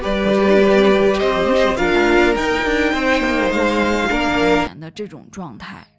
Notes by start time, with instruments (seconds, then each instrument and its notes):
0.00 cello G3, viola G4, violin B4 D5
1.18 cello C4, violin C5 D#5
1.76 cello D4, viola F4, violin A#4 F5
2.35 viola D#4, cello D#4, violin G5
2.65 cello D4
2.92 cello C4, violin C5
3.24 cello A#3
3.50 cello G#3, violin F5
4.09 cello A#3, viola D4, violin A#4